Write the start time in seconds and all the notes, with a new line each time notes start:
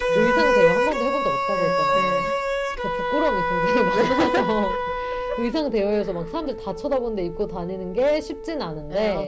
0.00 B4
0.92 C#5
2.77 B4
5.53 A4